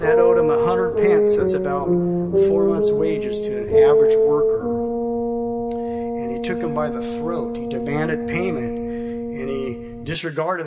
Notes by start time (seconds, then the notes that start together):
0.02 A#3
0.94 G#3
1.38 F#3
1.85 F3
2.32 G3
2.75 G#3
3.70 A3
4.60 A#3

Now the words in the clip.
that owed him a hundred pence. That's about four months' wages to an average worker. And he took him by the throat. He demanded payment and he disregarded